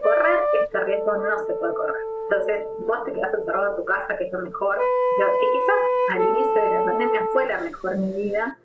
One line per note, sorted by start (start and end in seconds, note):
0.00 0.68 D5
0.68 4.75 A4
4.75 6.12 B4
6.14 7.50 A4